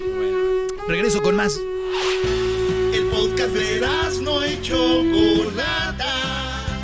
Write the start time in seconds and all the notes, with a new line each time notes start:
0.00 F#4
0.78 G#4
1.54 F#4
4.69 E4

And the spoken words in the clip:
Bueno, Regreso con más. El podcast de no y Chocolata.